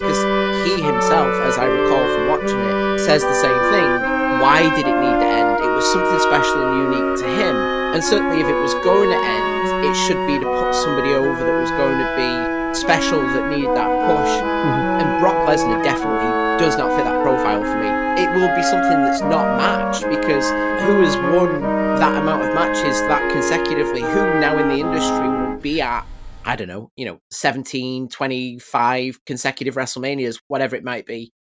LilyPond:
<<
  \new Staff \with { instrumentName = "flute" } { \time 4/4 \tempo 4 = 75 d''1 | g''2 f''4 dis''4~ | dis''4 gis''2 ais''4~ | ais''4 fis''8 gis''2~ gis''8~ |
gis''4 fis''4 gis''2 | fis''2 gis''4 f''4 | dis''8 cis''8 c''4 cis''4 dis''8 cis''8 | c''4 ais'2 gis'4 | }
  \new Staff \with { instrumentName = "oboe" } { \time 4/4 b'4 a'8 b'8 c''4 b'4 | d''4 c''4. ais'4.~ | ais'4 dis''4 cis''2~ | cis''4 dis''4 b'2 |
cis''4 b'2~ b'8 cis''16 dis''16 | cis''4 b'8 a'8 gis'2 | ais'4 gis'2 ais'4 | gis'2 g'4 dis'4 | }
  \new Staff \with { instrumentName = "clarinet" } { \time 4/4 g'4 a'4 g'8 fis'8 g'4~ | g'8 f'8 dis'4 f'4 fis'4~ | fis'2 f'4 fis'4~ | fis'2 e'2~ |
e'4 dis'4 e'2~ | e'4 dis'2 cis'4 | ais4 dis'4 f'4 dis'4~ | dis'4 f'4 dis'8 cis'8 c'4 | }
  \new Staff \with { instrumentName = "bassoon" } { \time 4/4 g4 fis4 d4 g4 | b4 c'4 d'4 dis'4~ | dis'8 cis'8 c'4 cis'8 b8 ais8 gis8 | fis4 b4 e4 e'4 |
cis'4 b8 a8 gis8 fis8 e4 | a4 b4 c'4 cis'4 | g4 gis4 g8 f8 g4 | gis4 cis4 dis4 gis,4 | }
>>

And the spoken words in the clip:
because he himself, as I recall from watching it, says the same thing. Why did it need to end? It was something special and unique to him. And certainly, if it was going to end, it should be to put somebody over that was going to be special that needed that push. Mhm. And Brock Lesnar definitely does not fit that profile for me. It will be something that's not matched because who has won that amount of matches that consecutively? Who now in the industry will be at, I don't know, you know, 17, 25 consecutive WrestleManias, whatever it might be?